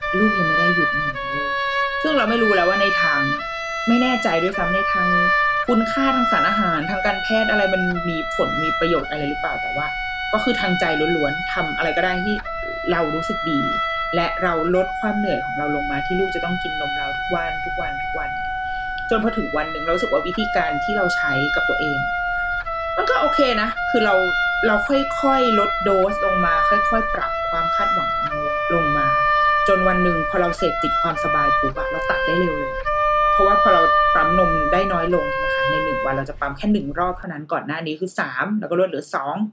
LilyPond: \new Staff \with { instrumentName = "oboe" } { \time 4/4 \tempo 4 = 53 d''4 cis''4 d''4 e''4 | d''4 e''4 fis''4 e''4 | fis''2. e''4~ | e''4 fis''2.~ |
fis''4 e''4 f''2 | e''4 f''4 e''4 d''4 | e''4 d''2 e''8 d''8 | c''4 d''2 c''4 | }